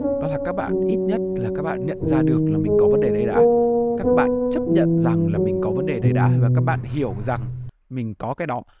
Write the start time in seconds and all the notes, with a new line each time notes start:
0.00 C#4
0.67 F#3
2.02 D#3
2.65 G#3
3.33 A#3
4.03 B3
4.66 E3
5.34 F#3
6.02 B2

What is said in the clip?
đó là các bạn ít nhất là các bạn nhận ra được là mình có vấn đề đấy đã các bạn chấp nhận rằng là mình có vấn đề đấy đã và các bạn hiểu rằng mình có cái đó